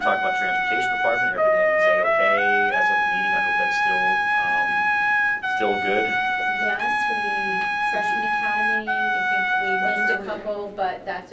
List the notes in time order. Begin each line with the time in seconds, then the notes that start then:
0.00 F#5
1.36 D#5
2.04 E5
2.37 F#5
2.71 G#5
5.42 F#5
6.79 G#5
8.86 F#5